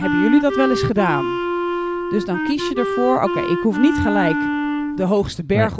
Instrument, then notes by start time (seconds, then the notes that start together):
clarinet
0.00 D4
0.46 G4
0.94 F4
2.30 D#4
2.56 F4
2.73 G4
3.22 F4
3.69 D4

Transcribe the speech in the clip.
Hebben jullie dat wel eens gedaan? Dus dan kies je ervoor: oké, ik hoef niet gelijk de hoogste berg Nee.